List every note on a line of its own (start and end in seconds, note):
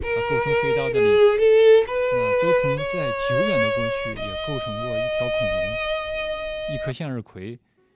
0.02 0.93 A#4
0.93 1.38 G#4
1.38 1.84 A4
1.87 2.77 B4
2.77 4.15 C#5
4.16 6.91 D#5